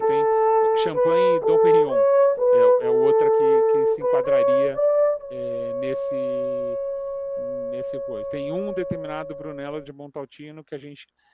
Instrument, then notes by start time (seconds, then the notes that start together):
horn
0.00 A4
0.93 B4
1.42 A4
1.88 C#5
2.37 B4
2.80 A4
4.00 B4
4.24 C#5
4.74 D5
5.20 C#5